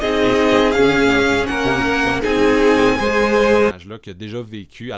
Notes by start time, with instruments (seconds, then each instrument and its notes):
0.00 cello C4, viola D#4, violin G#4 D#5
0.71 cello C#4, viola C#4, violin F5
1.46 cello A#3, violin A#4 F#5
2.21 cello C4, viola D#4, violin G#4 G#5
2.97 cello G#3, viola G#4, violin C5